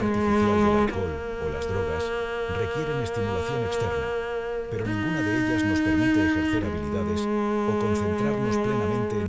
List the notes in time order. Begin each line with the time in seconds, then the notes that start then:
0.00 G#3
0.90 A#3
4.85 D#4
6.62 G#3